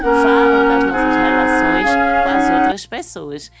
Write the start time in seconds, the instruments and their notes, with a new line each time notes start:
0.00 bassoon A#3, clarinet C#4, oboe A#4, flute F#5
0.91 bassoon C4, clarinet D#4, oboe G#4
1.82 clarinet C#4, bassoon C#4, flute F5
2.29 clarinet D#4, flute F#5